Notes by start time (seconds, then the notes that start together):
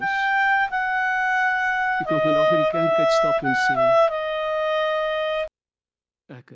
0.00 G5
0.70 F#5
2.05 D#5
2.71 E5
3.42 F#5
3.75 E5
4.09 D#5